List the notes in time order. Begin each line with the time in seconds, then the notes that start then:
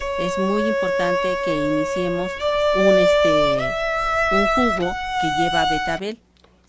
0.00 C#5
2.39 D5
3.59 E5
4.81 F#5